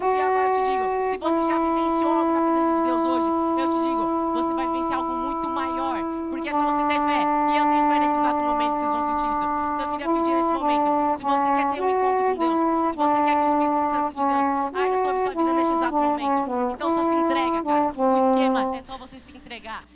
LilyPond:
\new Staff \with { instrumentName = "saxophone" } { \time 4/4 \tempo 4 = 102 fis'2 e'2~ | e'1~ | e'2. d'4~ | d'1~ |
d'4 e'4 d'4 cis'4 | fis'4 e'4 d'2 | cis'4 fis'4 e'4 d'8 cis'8 | b8 e'4. d'8 c'4. | }